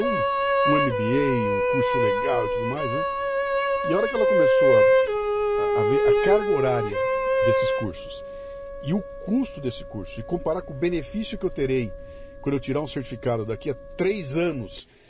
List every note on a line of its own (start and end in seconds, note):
0.00 0.90 C#5
0.90 2.75 B4
2.77 4.15 C#5
4.15 5.06 C5
5.06 6.91 G#4
6.92 7.84 C5
7.84 14.76 C#5